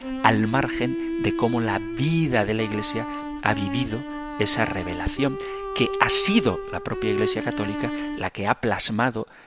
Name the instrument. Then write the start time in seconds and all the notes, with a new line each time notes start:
viola
0.01 C4
0.43 E4
2.57 D4
3.44 C#4
3.88 D4
5.16 G4
6.91 F#4
7.34 D4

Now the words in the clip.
al margen de cómo la vida de la Iglesia ha vivido esa revelación que ha sido la propia Iglesia Católica la que ha plasmado